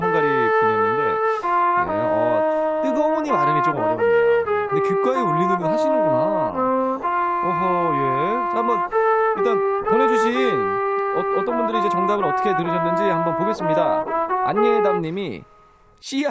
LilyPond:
\new Staff \with { instrumentName = "trombone" } { \time 4/4 \tempo 4 = 128 a'2. f'4 | dis'2. f'4 | dis'8 ais'4 gis'8 g'4 f'4 | dis'2 c'4 f'4~ |
f'2. a'4 | g'4 a'4 g'2~ | g'8 e'8 f'4 fis'4 e'4~ | e'4 dis'4 e'8 fis'8 gis'4 | }